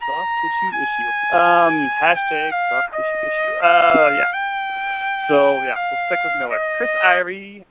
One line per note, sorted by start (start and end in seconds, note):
0.00 0.71 A#5
0.71 2.15 G#5
2.15 2.51 G5
2.51 2.87 F5
2.92 3.61 D#5
3.61 4.32 F5
4.32 5.75 G5
5.75 6.47 F5
6.50 7.20 D#5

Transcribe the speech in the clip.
soft tissue issue. Um, hashtag soft tissue issue. Uh, yeah. So yeah, we'll stick with Miller. Chris Ivory